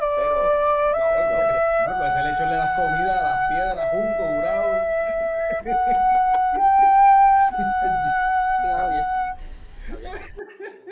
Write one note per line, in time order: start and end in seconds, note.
0.00 0.93 D5
0.93 1.87 E5
1.87 3.74 F#5
3.75 5.62 E5
5.64 6.57 F#5
6.57 7.50 G5
7.50 9.37 F#5